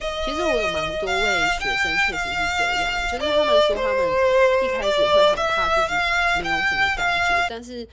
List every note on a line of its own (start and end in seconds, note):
0.00 1.06 D#5
1.06 1.59 F5
1.59 2.12 G5
2.12 3.19 F5
3.19 3.73 D5
3.76 4.82 C5
4.82 5.35 D5
5.36 5.88 E5
5.88 6.42 F5
6.44 6.97 G5
6.97 7.49 F5